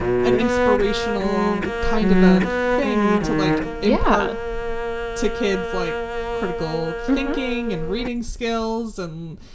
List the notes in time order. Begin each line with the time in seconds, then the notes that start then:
0.00 B2
0.39 B3
0.80 A#3
1.22 G#3
1.65 A#3
2.01 F#3
2.44 B3
2.82 G#3
3.21 D#3
3.62 A#3